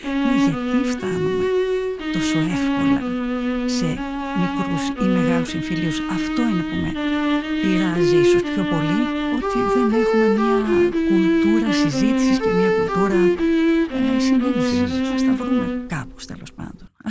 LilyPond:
\new Staff \with { instrumentName = "viola" } { \time 4/4 \tempo 4 = 121 cis'4 b4 fis'2 | dis'4 cis'4 b2 | cis'2 b4 dis'4~ | dis'2 d'4 dis'4 |
f'4 d'2 g'4 | a'4 g'8 f'8 e'4. d'8 | c'4 a'4 g'8 f'8 e'4 | c'4 b4 c'4 b4 | }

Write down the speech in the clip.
Ναι γιατί φτάνουμε τόσο εύκολα σε μικρούς ή μεγάλους εμφυλίους. Αυτό είναι που με πειράζει ίσως πιο πολύ ότι δεν έχουμε μια κουλτούρα συζήτησης και μια κουλτούρα ε, συνένεσης. Α τα βρούμε κάπως τέλος πάντων.